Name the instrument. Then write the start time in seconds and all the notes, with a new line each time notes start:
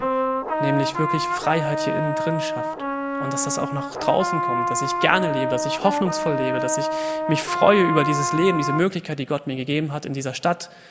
trombone
0.00 C4
0.49 D#4
0.94 F4
1.42 D#4
2.77 C#4
4.00 D#4
4.19 F4
5.11 D#4
5.81 D4
6.06 D#4
7.46 F4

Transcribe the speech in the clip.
nämlich wirklich Freiheit hier innen drin schafft und dass das auch nach draußen kommt, dass ich gerne lebe, dass ich hoffnungsvoll lebe, dass ich mich freue über dieses Leben, diese Möglichkeit, die Gott mir gegeben hat, in dieser Stadt,